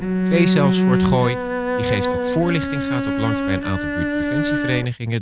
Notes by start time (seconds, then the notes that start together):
0.00 F#3
1.22 B3
2.42 C#4
3.62 D4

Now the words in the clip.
Twee zelfs voor het gooi. Die geeft ook voorlichting. Gaat ook langs bij een aantal buurtpreventieverenigingen.